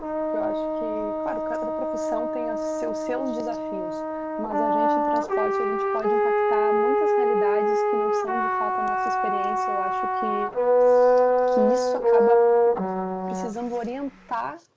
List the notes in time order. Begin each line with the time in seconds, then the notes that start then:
0.00 D#4
4.51 D4
5.29 G4
6.02 G#4
8.27 F#4
10.52 B3
12.01 A#3
12.78 F#3